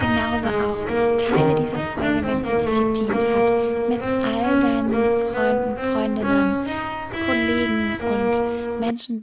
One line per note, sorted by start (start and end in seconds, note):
0.00 0.43 D#4
0.43 0.88 G#3
0.88 1.32 A#3
1.36 1.75 D#3
1.75 1.97 D#4
2.02 2.23 D4
2.23 2.44 C4
2.44 2.65 A#3
2.65 3.09 A3
3.12 4.00 A#3
4.00 4.43 C4
4.43 4.87 C#4
4.92 5.33 A#3
5.33 5.77 B3
5.77 6.21 C4
6.23 6.66 C#4
6.66 7.10 D#4
7.13 8.00 E4
8.00 8.88 A#3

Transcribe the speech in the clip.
genauso auch teile diese Folge, wenn sie dir gedient hat, mit all deinen Freunden, Freundinnen, Kollegen und Menschen,